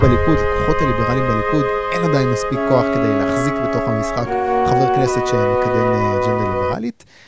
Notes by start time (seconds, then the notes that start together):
0.00 G#3 G#4 C5 D#5
2.51 C#4 C#5 E5
4.24 A#3 F#4 F#5
5.05 B3 B4 D#5